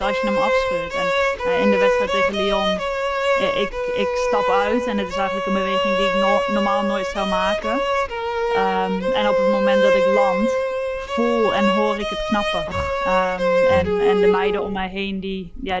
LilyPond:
\new Staff \with { instrumentName = "violin" } { \time 4/4 \tempo 4 = 130 c''2 cis''4 b'4~ | b'8 cis''8 dis''4 cis''2 | b'2. cis''4~ | cis''2.~ cis''8 dis''8~ |
dis''8 cis''4 ais'2 c''8~ | c''1 | cis''2 dis''4. cis''8~ | cis''4 c''4 gis'2 | }